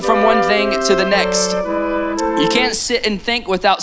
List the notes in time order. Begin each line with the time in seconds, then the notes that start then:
0.00 B3 G4 D5 F5
0.55 C4 C5 E5
1.09 F#3 A4 D5
1.63 G#3 E4 B4
2.16 A3 A4 C5